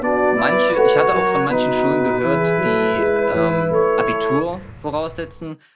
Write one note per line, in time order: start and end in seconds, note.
0.00 0.74 B3
0.00 0.36 D4
0.00 0.39 F#4
0.00 0.74 D5
0.36 0.73 E4
0.36 1.12 B4
0.74 1.12 A3
0.74 1.50 F#4
0.74 1.48 C#5
1.12 1.48 F#3
1.12 1.49 A#4
1.48 2.22 B3
1.48 2.23 D#4
1.48 2.26 F#4
1.48 3.72 B4
2.22 2.58 E3
2.22 4.45 E4
2.22 2.62 G#4
2.58 2.95 F#3
2.58 2.99 A4
2.96 3.33 G#3
2.96 4.09 B4
3.33 3.70 E3
3.70 4.44 A3
3.70 4.47 C#5
4.09 4.46 A4